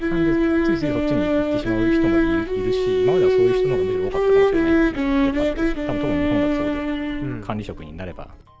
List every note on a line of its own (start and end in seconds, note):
0.00 0.81 E4
0.81 1.63 D4
1.64 2.46 E4
2.46 4.11 F#4
4.12 4.53 G4
4.53 4.94 E4
4.95 5.33 C#4
5.33 5.54 D4
5.56 5.75 E4
5.75 7.39 D4